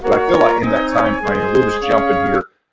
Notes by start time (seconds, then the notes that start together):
0.00 A#3 F#4 C#5 F#5
0.30 F4 A#5
0.62 C4 D#4 D#5 G#5
0.90 C#5
1.20 G#3 G#4 C5
1.80 C#4 C#5 F5